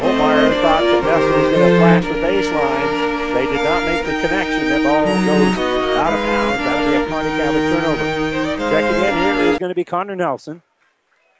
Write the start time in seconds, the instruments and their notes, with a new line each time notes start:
0.00 cello A3, viola C4, violin C5 D#5
0.51 cello A#3, viola D4, violin D5
0.76 viola F4, violin A#4
1.01 cello D#3, viola G4, violin C5
1.51 cello F3, viola F4, violin A4
1.79 viola D#4
2.00 cello A#3, viola D4, violin A#4
3.53 violin F5
4.03 viola D#4, cello D#4, violin G5
5.04 cello F#3, violin A#5
5.28 violin G#4
5.55 cello B3, violin F#4 D#5
5.80 cello A#3
6.04 cello G#3, violin B4 F5
6.54 cello A#3, viola D4, violin A#4
7.06 cello D#3, viola D#4, violin G5
8.32 violin C5
8.44 violin D5
8.57 cello G#3, violin C5 F5
9.08 cello A#3, viola D4, violin A#4
9.36 violin G#4